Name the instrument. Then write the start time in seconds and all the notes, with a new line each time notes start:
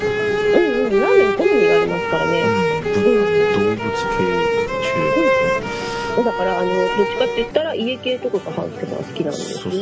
violin
0.00 G#4
0.90 G4
1.41 G#4
1.87 A#4
2.83 G#4
3.77 A#4
4.67 C5
5.61 A#4